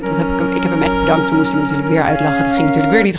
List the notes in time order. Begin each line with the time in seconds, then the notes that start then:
0.00 F#3 C#4 A#4
2.03 C#4 G#4 F5
2.56 A#4